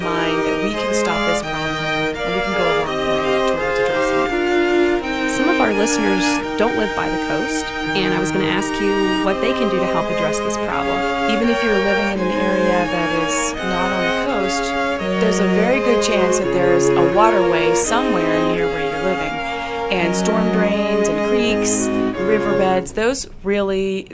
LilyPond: <<
  \new Staff \with { instrumentName = "violin" } { \time 4/4 \tempo 4 = 84 dis''4. f''8 g''4 f''4 | dis''4 f''2 g''4 | gis''4 g''2. | ais''4 dis''2 f''4 |
g''4 gis''2 fis''4 | f''4 dis''2 cis''4~ | cis''4 dis''4 f''2 | dis''2. cis''4 | }
  \new Staff \with { instrumentName = "violin" } { \time 4/4 ais'4 c''8 d''8 dis''4 d''4 | dis''8 f''16 c''4~ c''16 ais'2~ | ais'1~ | ais'4 c''2 cis''4~ |
cis''4 c''4 cis''4 dis''4 | cis''2 c''4 gis'4 | ais'4 gis'2 ais'4~ | ais'4 gis'4. fis'8 f'4 | }
  \new Staff \with { instrumentName = "viola" } { \time 4/4 g'4 gis'4 ais'4. gis'8 | g'4 gis'8 g'8 f'4 dis'4 | d'4 dis'2. | g'2 gis'2 |
ais'4 dis'2 gis'4~ | gis'4 ais'4 gis'8 fis'8 f'4~ | f'4 dis'4 cis'2~ | cis'2 c'4 gis4 | }
  \new Staff \with { instrumentName = "cello" } { \time 4/4 dis'4 gis4 dis4 ais4 | c'4 f'8 dis'8 d'4 c'4 | ais4 dis'2 dis4 | dis'4 c'4 gis4 cis'4 |
ais4 gis4 ais4 c'4 | cis'4 fis4 gis4 cis4 | ais4 c'4 cis'4 ais4 | fis4 gis4 gis,4 cis4 | }
>>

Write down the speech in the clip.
mind that we can stop this problem and we can go a long way towards addressing it. Some of our listeners don't live by the coast, and I was going to ask you what they can do to help address this problem. Even if you're living in an area that is not on the coast, there's a very good chance that there's a waterway somewhere near where you're living. And storm drains and creeks and riverbeds, those really,